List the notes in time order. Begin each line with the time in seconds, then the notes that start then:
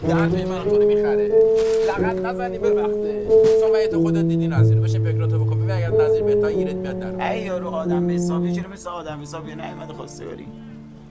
0.03 E3
0.30 F#3
0.64 G#3
1.29 A3
1.98 F#3
2.60 G#3
3.27 A3
3.91 E3
4.55 A2
5.89 A3
6.19 G#3
6.53 F#3
7.84 F3